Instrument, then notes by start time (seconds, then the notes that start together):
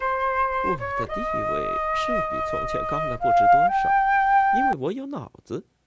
flute
0.00 C5
0.79 C#5
1.08 D#5
3.19 F5
3.68 G5